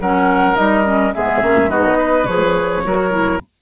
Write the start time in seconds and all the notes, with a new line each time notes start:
0.00 F#3 C#4 A#4 F#5
0.55 G3 D#4 D#5
0.83 C#4
1.13 G#3 B3 G#4 E5
1.42 A#3 C#4
1.68 B3 D#4 F#4 D#5
1.97 B4
2.25 F3 G#4 C#5
2.83 F#3 F#4 A#4
3.11 E4